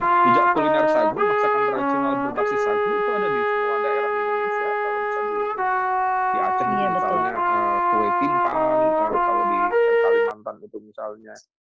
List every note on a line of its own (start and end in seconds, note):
0.01 0.56 F4
0.56 1.14 D#4
1.17 1.75 G#4
1.75 2.34 C#4
2.36 5.57 G#4
5.57 7.34 F#4
7.35 8.53 F4
8.53 9.11 D#4
9.12 9.70 F4
9.70 10.29 A#4